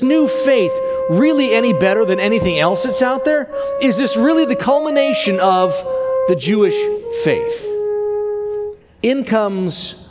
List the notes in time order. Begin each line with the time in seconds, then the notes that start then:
0.00 C5
3.49 C#5
4.67 D#5
5.24 C#5
5.83 C5
6.43 G#4
7.02 A#4
7.60 G#4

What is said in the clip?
new faith, really any better than anything else that's out there? Is this really the culmination of the Jewish faith? In comes